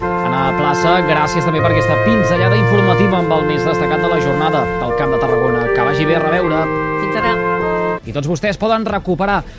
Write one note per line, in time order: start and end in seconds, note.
0.00 1.54 F3
0.00 5.64 F4
0.00 1.55 A4
0.00 1.57 C5
1.57 2.35 A2
1.57 2.35 C5
1.57 2.35 D#5
2.35 3.10 A#2
2.35 3.13 A#4
2.35 3.12 D5
3.10 4.85 F3
3.10 4.89 A4
3.10 4.87 C5
4.85 5.24 A#3
4.85 6.43 D5
4.91 7.22 A#4
5.25 5.64 A3
5.64 6.04 G3
5.64 7.20 G4
6.05 6.42 F3
6.42 7.20 D#3
6.42 7.99 C5
7.20 7.98 F3
7.20 7.59 F4
7.20 7.99 A4
7.61 7.99 D#4